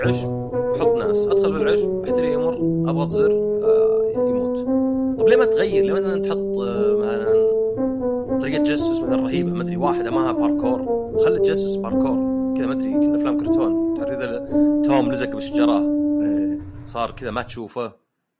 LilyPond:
\new Staff \with { instrumentName = "tuba" } { \time 4/4 \tempo 4 = 116 b,4 b8 ais8 gis8 g8 gis8 fis8 | b4 e4 gis4 a4 | b4 c'4 a4 g4~ | g4 gis4 a4 c'8 b8 |
c'8 d'8 e'8 c'8 f4 f'8 e'8 | d'8 c'8 ais8 a8 g4 c'4~ | c'4 d'4 e'4 cis'4 | d'4 cis'4 d'2 | }